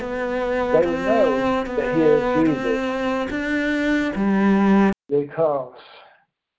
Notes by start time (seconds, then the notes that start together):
0.00 B3
0.83 C4
1.66 B3
2.46 C4
3.30 D4
4.15 G3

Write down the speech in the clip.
They will know that he is Jesus because